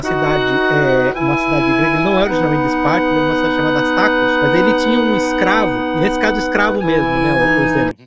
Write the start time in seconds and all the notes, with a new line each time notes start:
0.00 D#4 F#4 B4 F#5
1.14 E4 G#5
2.24 B3 D#4 F#5
6.80 E3 E4 G#5
7.37 D#4